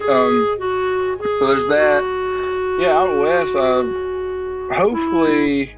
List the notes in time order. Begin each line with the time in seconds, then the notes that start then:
0.00 G#4
0.58 F#4
1.18 G#4
1.76 F#4
4.91 E4